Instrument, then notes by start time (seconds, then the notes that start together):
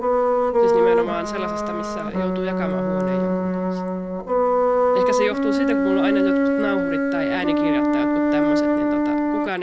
bassoon
0.00 B3
0.52 A#3
1.05 G#3
2.12 F#3
4.26 B3
5.30 C#4
7.41 D4